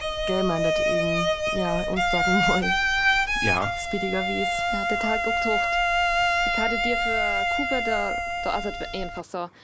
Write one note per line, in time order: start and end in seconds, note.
0.00 1.96 D#5
1.96 2.62 F5
2.62 3.26 G5
3.26 3.59 G#5
3.61 9.21 F5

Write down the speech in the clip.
gäbe man das eben, ja, uns sagen mal Ja, speediger wie es. Ja, der Tag auch tocht. Ich hatte dir für Cooper, da, da ist es einfach so.